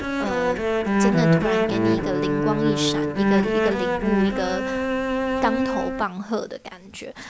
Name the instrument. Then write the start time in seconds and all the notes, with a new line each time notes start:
cello
0.00 C#4
0.27 B3
0.57 A3
0.85 G3
1.13 E3
1.41 A3
1.69 A2
2.01 D3
3.15 G3
3.44 A3
3.72 B3
4.02 G3
4.31 C4